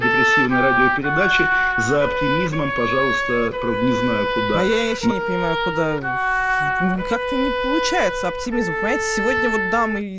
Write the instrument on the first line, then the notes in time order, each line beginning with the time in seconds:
oboe
0.00 A4
0.50 G4
1.03 F#4
2.00 B4
2.51 C#5
3.52 B4
5.00 A#4
6.01 F#4
6.97 B4
8.50 A4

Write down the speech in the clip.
депрессивной радиопередачи. За оптимизмом, пожалуйста, правда, не знаю куда. А я вообще Но... не понимаю, куда как-то не получается оптимизм. Понимаете, сегодня вот да, мы